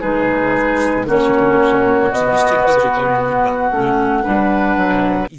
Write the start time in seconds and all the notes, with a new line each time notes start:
0.00 G#3 D#4 G#4 B4
1.05 A#3 C#4 F#4 C#5
2.12 B3 D#5
2.64 B4
3.18 F#5
3.71 A3 C#4
4.23 G3 D4 B4
4.76 F#3